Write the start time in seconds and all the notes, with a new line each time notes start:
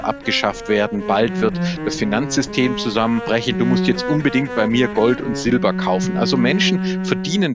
0.00 C#4
0.23 C4
0.51 A#3
0.98 G#3
1.27 F#3
1.52 F3
1.74 D#3
2.00 C#3
2.46 G#3
2.97 A#3
3.49 F#3
3.95 B3
4.21 A#3
4.46 B3
4.71 G#3
4.98 C#4
5.20 C#3
5.47 F#3